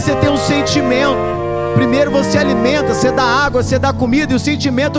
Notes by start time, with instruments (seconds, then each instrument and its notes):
0.00 cello C4, saxophone G4, viola C5, flute D#5
0.34 cello A#3
0.68 cello A3, saxophone F4
1.35 cello A#3, viola A#4, flute D5
2.05 cello G3, saxophone D#4, flute D#5
2.39 saxophone F4
2.72 cello D#3, saxophone G4, flute C5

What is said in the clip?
você tem um sentimento, Primeiro você alimenta, você dá água, você dá comida e o sentimento